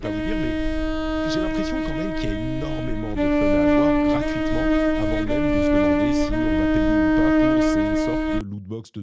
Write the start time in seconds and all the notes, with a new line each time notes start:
0.02 D#4
3.15 D4
4.20 D#4
5.27 D4
6.31 D#4